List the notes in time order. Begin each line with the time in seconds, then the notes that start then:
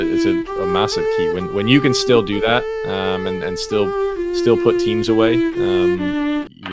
0.00 E4
0.46 G4
0.91 A4
1.38 G4
2.31 A4
3.70 G4
4.16 F4
5.06 E4
5.54 F4
5.98 D4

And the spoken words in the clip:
it's a, a massive key. When when you can still do that um and and still still put teams away um you